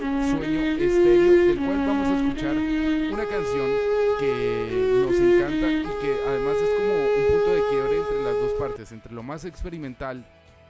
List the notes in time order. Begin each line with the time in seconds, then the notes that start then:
0.00 C#4
0.41 D#4
0.78 F4
1.56 C#4
2.36 D#4
3.12 G#4
4.69 F#4
5.08 F4
5.46 D#4
5.84 G#4